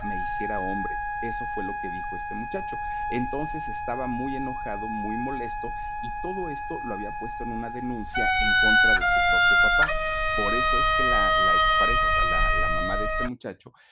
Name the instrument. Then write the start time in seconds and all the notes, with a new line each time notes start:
oboe
0.00 G#5
8.14 F#5
9.00 F5
9.87 D#5